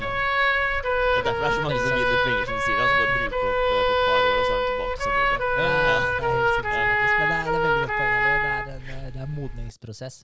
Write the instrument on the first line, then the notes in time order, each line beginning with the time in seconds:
oboe
0.00 C#5
0.83 B4
1.24 A#4
1.69 B4
2.46 C#5
3.31 B4
4.99 C#5
5.39 B4
6.21 A#4
6.63 G#4
7.45 A#4
7.87 G#4